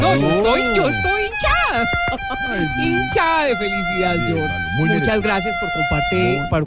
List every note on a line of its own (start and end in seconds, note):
0.00 0.20 C#5
0.20 0.41 D#5
0.43 0.86 F5
0.86 1.30 G5
1.31 1.72 G#5
1.72 2.16 F5
2.17 3.48 G5
3.48 4.35 F5
4.36 5.21 G5
5.21 6.51 F5